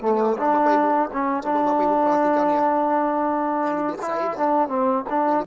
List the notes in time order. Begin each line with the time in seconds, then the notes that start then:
0.00 A3
0.37 D4
1.12 C#4
1.43 D4
4.01 E4
4.37 D4
4.68 C4
5.09 D4